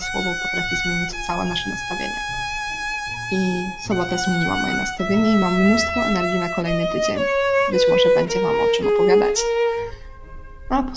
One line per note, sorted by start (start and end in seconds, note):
0.00 1.10 F#5
1.12 3.88 G#5
3.90 4.98 F#5
4.98 6.64 E5
6.65 7.16 D#5
7.16 7.71 C#5
7.71 8.26 B4
8.27 8.82 A#4
8.82 9.35 G#4
9.35 9.90 A#4